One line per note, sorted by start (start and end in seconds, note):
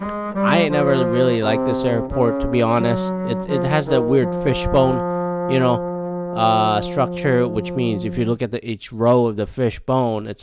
0.00 0.33 G#3
0.33 0.68 G3
0.68 1.38 F3
1.40 2.08 C3
2.08 2.77 C#3
2.77 3.47 F#3
3.47 3.82 F3
3.85 4.20 D#3
4.20 8.37 F3